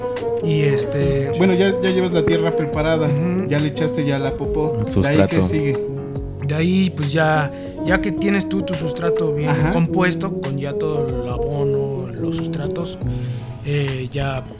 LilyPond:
\new Staff \with { instrumentName = "tuba" } { \time 4/4 \tempo 4 = 143 b8 ais8 gis4 cis'4 ais4 | b4 gis4 ais4 b4 | fis4 b4 ais8 gis8 ais8 c'8 | cis'4 gis4 cis2~ |
cis4. cis'4 dis'4 e'8 | dis'8 cis'8 b8 a4 b4 e8~ | e8 fis4 gis8 ais8 b8 ais8 gis8~ | gis8 fis8 e4 fis4 b,4 | }